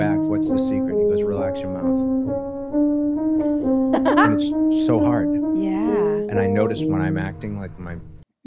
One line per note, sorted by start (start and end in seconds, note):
0.00 0.45 D#4
0.48 0.89 C4
0.89 1.34 G#3
1.36 1.81 C#4
1.81 2.26 C4
2.26 2.71 C#4
2.71 3.16 D4
3.16 3.38 D#4
3.39 3.61 D4
3.63 4.08 C4
4.08 4.51 D4
4.51 4.96 D#4
4.97 5.42 D4
5.42 5.86 D#4
5.86 6.31 G#3
6.33 6.75 A#3
6.75 7.20 D#3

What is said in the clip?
act what's the secret and he goes relax your mouth and it's so hard yeah. and I notice when I'm acting like my I'm